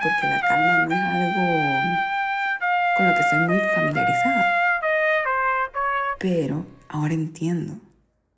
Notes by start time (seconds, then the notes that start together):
0.00 G#5
0.22 G5
0.42 F5
0.89 G5
2.60 F5
3.48 D#5
3.95 F5
4.81 D#5
5.25 C5
5.74 C#5